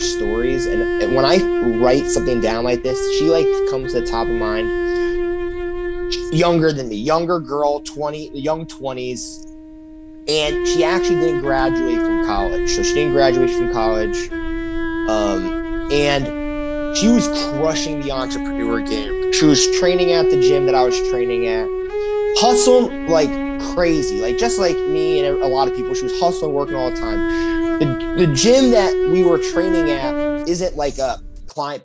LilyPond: \new Staff \with { instrumentName = "viola" } { \time 4/4 \tempo 4 = 63 f'2. g'4 | f'2. dis'4~ | dis'2. f'4 | e'4 f'2 e'4~ |
e'4 d'2 cis'4 | fis'2. gis'4 | cis'4 fis'2. | e'2 fis'4 e'8 d'8 | }